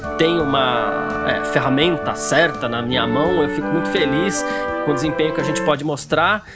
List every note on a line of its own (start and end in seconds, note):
0.00 2.90 D3
0.00 2.86 A3
0.00 2.86 F#4
0.00 2.87 D5
2.88 3.57 F#3
2.88 4.67 D4
2.88 3.59 A4
2.88 3.61 A4
3.57 3.93 G3
3.57 5.38 G4
3.57 3.94 B4
3.94 4.30 A3
3.94 4.30 C5
4.33 5.04 B3
4.33 5.03 D5
4.67 4.84 E4
4.84 5.02 F4
5.03 5.38 E3
5.03 5.71 E4
5.03 5.71 C5
5.38 5.71 F#3
5.38 5.71 A4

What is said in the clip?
tenho uma é, ferramenta certa na minha mão, eu fico muito feliz com o desempenho que a gente pode mostrar.